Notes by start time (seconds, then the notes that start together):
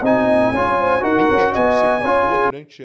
0.00 C4 D#4 D#5 G#5
0.51 C#4 F4 C#5
0.79 C5
1.00 D#4 F#4 A#4 F#5
1.30 C#4
1.51 B3 D#5 G#5
2.01 C#4 F4 C#5
2.29 G#4